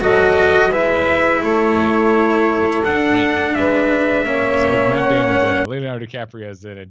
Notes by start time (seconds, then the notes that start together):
0.00 F#3 F#4 A4 D#5
0.70 G#3 E4 B4 E5
1.40 A3 A4 C#5
2.84 D4 F#5
3.54 G#3 B4 E5
4.24 A#3 C#4 C#5
4.96 F#5